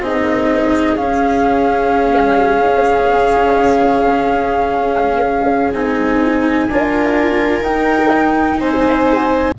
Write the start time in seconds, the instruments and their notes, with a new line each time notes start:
0.00 bassoon C4, cello D#4, viola G#4, flute D#5
0.96 cello C#4, bassoon C#4, flute F5
2.87 bassoon C#3
4.79 bassoon C#4
5.73 bassoon C4, cello D#4, flute G#5
6.68 bassoon D4, cello F4, viola A#4
7.60 bassoon D#4, cello D#4, flute G5
8.60 bassoon C4, viola C5, flute G#5